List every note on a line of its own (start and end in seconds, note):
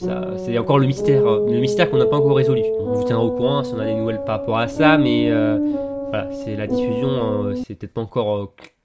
0.01 0.96 F#3
0.97 1.90 G#3
1.90 2.84 A3
2.84 3.80 B3
3.80 4.75 C#4
4.75 5.71 D4
5.71 6.66 C#4
6.69 7.64 B3